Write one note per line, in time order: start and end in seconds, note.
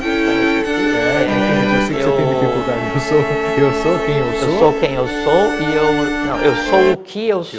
0.00 0.63 C#4
0.00 0.65 E4
0.00 1.26 A4
0.00 0.63 G5
0.63 1.89 D4
0.63 1.26 D4
0.63 1.26 F#5
1.26 1.89 G3
1.26 1.89 B4
1.26 1.91 G5
1.89 5.04 A3
1.89 5.05 C#4
1.89 6.34 A4
1.89 5.05 E5
5.04 6.30 D4
5.04 6.95 D4
5.04 6.31 F#5
6.33 6.64 A#3
6.33 6.64 A#4
6.33 6.95 G5
6.64 6.95 A3
6.64 6.95 C5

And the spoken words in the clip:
É para repetir? É, é, tem que repetir. Eu sei que eu... você tem dificuldade. Eu sou, eu sou quem eu sou. Eu sou quem eu sou e eu. Não, eu sou o que eu sou.